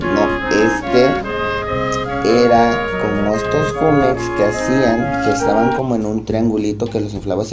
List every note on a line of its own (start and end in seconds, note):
0.00 0.39 C#4
0.00 0.41 F4
0.00 0.81 G#4
0.00 0.40 C#5
0.39 0.79 C4
0.39 0.83 D#4
0.39 0.82 G#5
0.79 1.20 C#4
0.79 1.00 F4
0.79 1.22 C#5
0.79 1.24 F5
1.00 1.21 F#4
1.20 1.62 G#3
1.20 2.48 G#4
1.20 1.65 C5
1.20 2.04 D#5
1.66 2.07 C4
1.66 2.07 D#5
2.04 2.26 C#4
2.04 3.31 C#5
2.04 2.87 F5
2.26 2.46 C4
2.46 2.67 A#3
2.46 3.33 A#4
2.71 2.91 G#3
2.90 3.31 F#3
2.90 3.72 D#5
3.31 3.72 G#3
3.31 4.15 G#4
3.31 3.73 C5
3.72 4.52 C#3
3.72 4.14 C#5
3.72 4.13 F5
4.13 4.56 F4
4.13 5.39 G#4
4.13 4.52 C#5
4.52 4.93 C4
4.52 4.97 D#4
4.52 4.93 D#5
4.97 5.79 C#4
4.97 5.38 C#4
4.97 5.38 F5
5.38 5.79 A#3
5.38 5.79 A#4
5.38 5.79 G5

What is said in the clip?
No, este era como estos Jumex que hacían, que estaban como en un triangulito que los inflabas